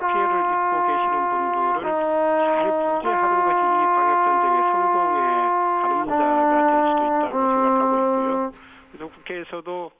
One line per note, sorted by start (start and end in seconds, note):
0.00 1.82 F4
1.83 3.04 D#4
3.04 6.07 F4
6.09 7.30 D4
7.31 8.52 C4